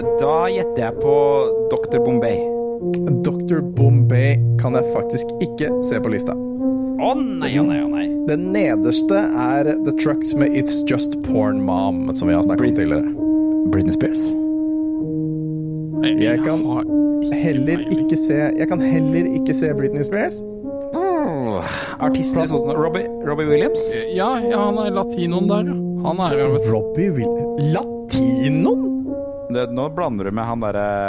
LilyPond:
\new Staff \with { instrumentName = "tuba" } { \time 4/4 \tempo 4 = 64 ais4 a4 ais4 f4 | ais,4 ais4 b4 c'4 | d'4 dis'2 d'4 | c'4 d'4 dis'2 |
dis4 dis'4 d'4 dis'4 | c'4 gis4 cis'4. c'8 | ais4 a4 ais4 f4 | a4 ais4 c'4 cis'4 | }